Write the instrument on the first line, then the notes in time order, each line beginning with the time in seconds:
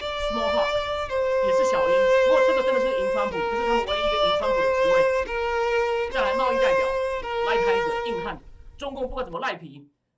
violin
0.00 D5
1.09 C5
3.31 A#4
3.87 D5
4.42 C5
5.26 A#4
6.11 C5
7.22 A#4